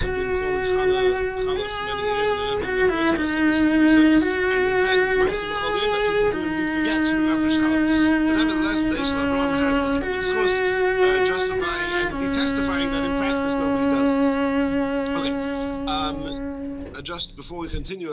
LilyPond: \new Staff \with { instrumentName = "cello" } { \time 4/4 \tempo 4 = 114 fis'2. gis'4~ | gis'4 fis'8 e'8 dis'2 | fis'2 gis'2 | dis'1~ |
dis'4 cis'2 fis'4~ | fis'2 f'4 cis'4~ | cis'1~ | cis'1 | }